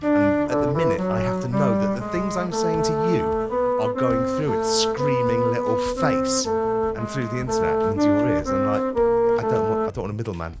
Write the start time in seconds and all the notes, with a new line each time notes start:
0.02 D4
0.49 D3
0.73 E3
0.96 F#3
1.51 G3
1.98 G#3
2.50 A3
3.48 B3
3.94 C4
4.46 A3
4.96 B3
5.95 C4
6.43 A3
6.96 G#3
7.46 A3
7.94 D4
8.44 C4
8.94 A#3
9.40 A3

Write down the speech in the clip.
And at the minute, I have to know that the things I'm saying to you are going through its screaming little face and through the internet and into your ears. And like, I don't want, I don't want a middleman.